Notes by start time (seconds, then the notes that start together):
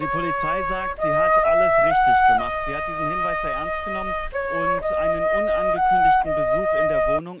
0.00 C#5
0.98 D#5
1.44 E5
1.90 F#5
2.38 D#5
4.32 C#5
4.80 D#5
5.75 F#5
6.24 D#5